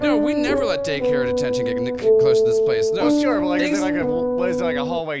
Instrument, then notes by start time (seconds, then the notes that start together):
tuba
0.00 D4
0.50 C#4
1.00 B3
2.01 A3
3.00 D4
4.00 B3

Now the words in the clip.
No, we never let daycare detention get n- close to this place. No, well, sure, but like, things- is there like a was there like a hallway